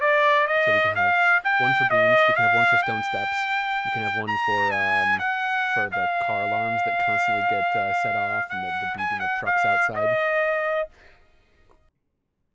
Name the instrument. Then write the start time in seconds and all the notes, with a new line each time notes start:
trumpet
0.00 D5
0.47 D#5
0.95 F5
1.44 G5
1.90 D#5
2.36 F5
2.82 G5
4.26 A#5
4.71 G#5
5.18 F#5
5.91 F5
8.49 F#5
8.97 G#5
9.19 F#5
9.45 F5
9.94 D#5